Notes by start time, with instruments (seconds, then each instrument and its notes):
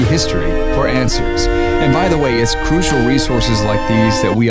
0.00 cello C4, viola D#4, violin A4 D#5
1.09 cello D4, viola F4, violin A#4 F5
2.17 viola D#4, cello D#4, violin G5
3.27 cello C4, violin C5 A5